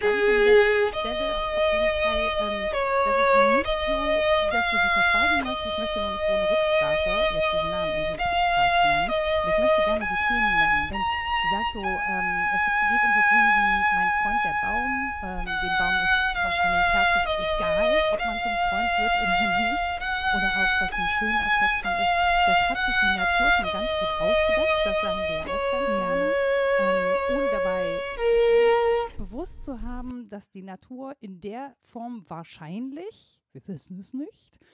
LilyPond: \new Staff \with { instrumentName = "violin" } { \time 4/4 \tempo 4 = 66 gis'4 dis''2 cis''4 | dis''4 f''4 dis''2~ | dis''4 f''4 dis''4 gis''4 | ais''4 gis''2.~ |
gis''4 fis''4 f''4 dis''4 | f''2 fis''4 gis''4 | f''4 fis''8 f''8 dis''2 | cis''2. ais'4 | }